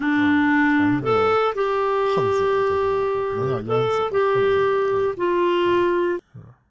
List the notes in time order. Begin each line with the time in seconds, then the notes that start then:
0.00 D4
1.02 A4
1.54 G4
3.67 A4
4.11 G4
5.17 F4